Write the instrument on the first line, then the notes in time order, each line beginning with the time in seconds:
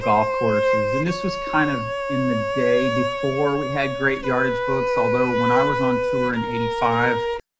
violin
0.00 C5
1.07 C#5
4.22 B4
6.33 A#4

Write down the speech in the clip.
golf courses and this was kind of in the day before we had great yardage books although when i was on tour in 85